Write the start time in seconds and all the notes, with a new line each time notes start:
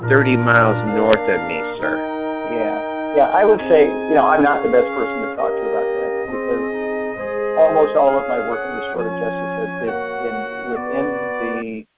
0.00 A#2 D4 F4 A#4
0.86 A#3 A#4 F5
1.77 D#4 G5
3.57 C4 G#4 G#5
4.46 C#4 F5
5.37 A#3 G4 D#5
6.26 C4 G#4
6.72 D#4
7.15 G#3 G#4 C5
8.05 C#4 C#5 F5
8.51 F#5
8.94 F3 C#4 G#5
9.86 A#3 F#4 F#5
10.75 B3 B4 D5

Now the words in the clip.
30 miles north of me, sir. Yeah, yeah. I would say, you know, I'm not the best person to talk to about that because almost all of my work in restorative justice has been, been within the